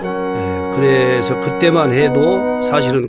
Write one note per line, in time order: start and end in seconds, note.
0.00 1.97 F#3
0.00 1.97 C#4
0.00 1.97 A#4
0.00 2.96 F#5
1.97 2.96 B3
1.97 2.96 D#4
1.97 2.96 B4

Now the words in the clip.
에, 그래서 그때만 해도 사실은